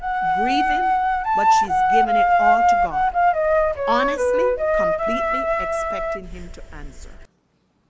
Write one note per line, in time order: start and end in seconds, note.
0.00 1.24 F#5
1.24 1.65 A5
1.67 2.05 F#5
2.05 2.89 F5
2.90 3.11 F#5
3.13 3.33 F5
3.33 3.74 D#5
3.75 4.16 C#5
4.16 4.57 B4
4.57 4.98 D#5
4.98 6.23 E5